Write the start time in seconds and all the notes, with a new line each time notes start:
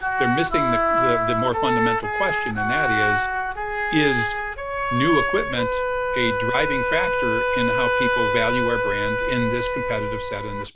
0.00 F#4
0.49 E4
1.52 A4
2.02 G#4
2.55 F#4
3.55 G#4
4.57 C#5
5.56 B4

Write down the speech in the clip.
They're missing the, the, the more fundamental question, and that is, is new equipment a driving factor in how people value our brand in this competitive set in this